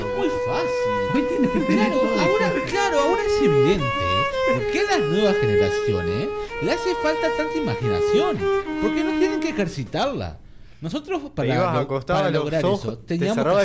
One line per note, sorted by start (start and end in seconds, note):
0.00 1.59 B4
1.59 2.68 C5
2.70 3.24 A#4
3.24 3.78 G#4
3.79 4.31 C#5
4.31 4.58 C5
4.58 6.47 G#4
6.48 7.81 A#4
7.81 8.35 G#4
8.39 8.65 G4
8.65 9.73 D#4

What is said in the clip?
es muy fácil. Hoy tenés que tener Claro, todo ahora, claro, ahora es evidente por qué a las nuevas generaciones le hace falta tanta imaginación. Porque no tienen que ejercitarla. Nosotros Te para, ibas lo- acostado para a los lograr ojos, eso te que cerrabas